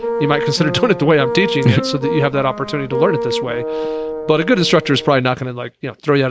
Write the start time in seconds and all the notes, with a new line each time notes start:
0.00 A#3
0.55 F3
1.17 A#3
1.74 C4
2.00 A#3
2.32 G#3
2.89 A#3
3.45 D#3